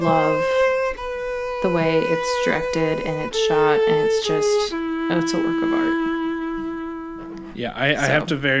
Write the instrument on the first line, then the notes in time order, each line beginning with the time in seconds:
violin
0.00 C5
0.96 B4
3.32 A4
4.24 G#4
4.70 E4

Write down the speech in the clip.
love the way it's directed and it's shot and it's just oh, it's a work of art. Yeah, I, I have to very